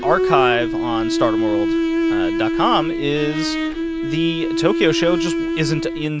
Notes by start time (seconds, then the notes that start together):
0.00 F#4
0.58 E4
3.15 D#4
3.74 E4